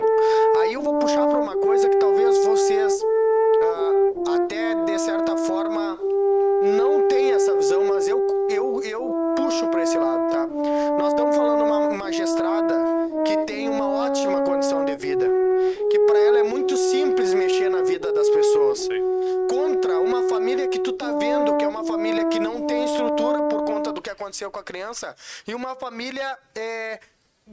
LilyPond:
\new Staff \with { instrumentName = "horn" } { \time 4/4 \tempo 4 = 80 a'4 d'4 g'2 | a'4 g'8 f'8 e'2 | g'1 | e'2 d'2 |
e'4. dis'8 cis'2 | fis'4 gis'4 fis'2 | gis'4 fis'2. | d'4 e'4 d'2 | }